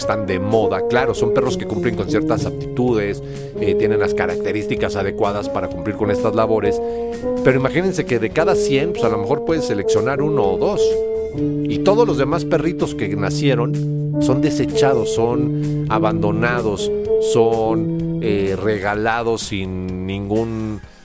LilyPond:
\new Staff \with { instrumentName = "tuba" } { \time 4/4 \tempo 4 = 102 cis'8 c'8 ais4 gis8 fis8 f8 dis8 | cis2 gis2~ | gis4~ gis16 cis'4 b4 ais8.~ | ais16 b4 fis4 gis4 ais8.~ |
ais16 b8 a8 gis4 a4 d8.~ | d1 | d'4 a4 d4 e4 | fis8 gis8 a4 e4 fis4 | }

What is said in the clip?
están de moda. Claro, son perros que cumplen con ciertas aptitudes, eh, tienen las características adecuadas para cumplir con estas labores. Pero imagínense que de cada 100, pues a lo mejor puedes seleccionar uno o dos. Y todos los demás perritos que nacieron son desechados, son abandonados, son eh, regalados sin ningún